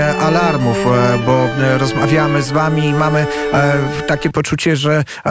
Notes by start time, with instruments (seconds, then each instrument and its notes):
0.00 cello F#3, viola A4, violin D5 A5
0.58 cello G3, viola G4, violin A#5
0.90 viola F#4, violin A5
1.21 cello A3, viola E4, violin G5
1.54 viola D4
1.83 viola E4, violin C#5
2.44 viola D4, cello D4, violin A4 F#5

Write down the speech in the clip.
alarmów, bo rozmawiamy z wami i mamy takie poczucie, że